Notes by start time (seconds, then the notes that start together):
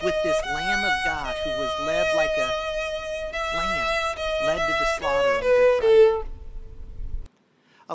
0.00 D#5
0.42 F#5
1.24 D#5
3.32 E5
4.16 D#5
4.56 E5
5.01 C#5
5.41 B4
5.80 A4